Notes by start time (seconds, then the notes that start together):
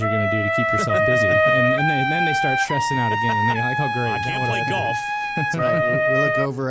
0.00 E5
0.88 D#5
1.77 G5
2.68 A#5
3.55 G#5
5.57 D#5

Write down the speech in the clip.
you're going to do to keep yourself busy. and and, they, and, then they start stressing out again, and they're like, oh great, I can't play I golf. That's right. We look over